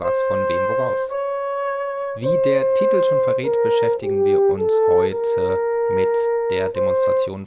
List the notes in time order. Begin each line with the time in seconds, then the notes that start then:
0.02 C5
1.09 C#5
2.22 C5
3.43 A#4
4.02 G4
4.56 A4
5.10 A#4
6.74 C5